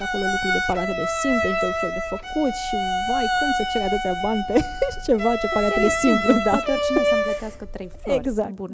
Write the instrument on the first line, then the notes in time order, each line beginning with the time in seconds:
violin
0.00 F#5
0.75 E5
2.22 F#5
5.18 E5
6.65 D5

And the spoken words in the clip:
Acolo lucrurile par atât de simple și de ușor de făcut și vai, cum să ceri atâția bani pe ceva ce pare Chiar atât e de simplu. da. Poate oricine să împletească trei flori. Exact, Bune.